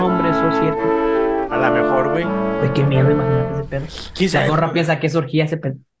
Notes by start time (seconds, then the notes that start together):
0.00 A2 C#4 E4 A4
0.75 C#3 A3 E4
1.12 G4
1.47 D3 A3 D4 F4
2.18 A2 G3 C#4 E4
2.55 F3 D4
2.90 D2 A3